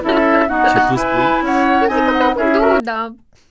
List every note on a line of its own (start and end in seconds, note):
0.00 0.48 C#4
0.00 0.47 E4
0.00 0.48 A4
0.00 0.48 E5
0.48 0.92 B3
0.48 0.93 D#4
0.48 0.95 F#4
0.48 0.95 F#5
0.92 1.85 E4
0.92 1.40 E4
0.92 1.43 B4
0.92 1.43 G#5
1.41 1.88 C#4
1.41 1.88 C#5
1.41 1.87 F#5
1.87 2.35 C4
1.87 2.34 D#4
1.87 2.35 D#5
1.87 2.10 G#5
2.12 2.35 F#5
2.36 2.80 C#4
2.36 2.59 E4
2.36 2.60 G#4
2.36 2.80 E5
2.59 2.80 F#4
2.59 2.80 A#4